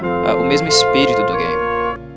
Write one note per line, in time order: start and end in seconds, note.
0.00 0.65 F3
0.00 0.65 C4
0.00 0.67 A4
0.00 1.32 F5
0.65 1.30 A3
0.65 1.96 F4
0.65 1.33 C5
1.30 1.95 A#3
1.30 1.96 A#4
1.30 1.96 C#5